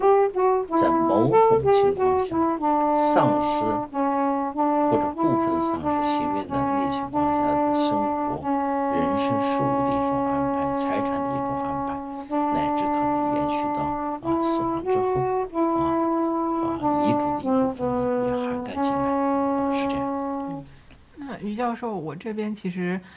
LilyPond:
\new Staff \with { instrumentName = "saxophone" } { \time 4/4 \tempo 4 = 93 g'8 fis'8 e'4 a'8 g'8 fis'8 e'8 | d'2 cis'4 d'4 | e'4 d'4 cis'4 d'4~ | d'4 cis'2.~ |
cis'2. d'4~ | d'2 e'4 fis'4 | e'2 d'4 c'8 b8~ | b4 cis'2. | }